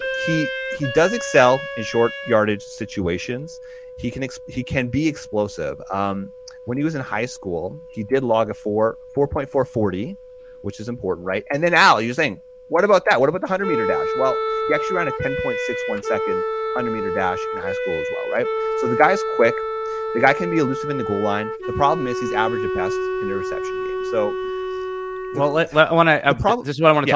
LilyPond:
\new Staff \with { instrumentName = "clarinet" } { \time 4/4 \tempo 4 = 75 c''4 cis''2 b'4~ | b'1~ | b'1~ | b'1~ |
b'4 a'2 b'4 | a'2 b'4 a'4~ | a'2. fis'4~ | fis'1 | }